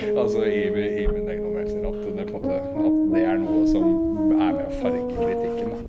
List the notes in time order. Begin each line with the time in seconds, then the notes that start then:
0.00 G#3
2.43 C#4
2.74 D#4
3.11 E4
3.45 D#4
3.80 E4
4.15 D#4
4.48 C#4
4.82 B3
5.16 A#3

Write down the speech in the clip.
altså i, i mine egne anmeldelser. At det, måte, at det er noe som er med å farge kritikken.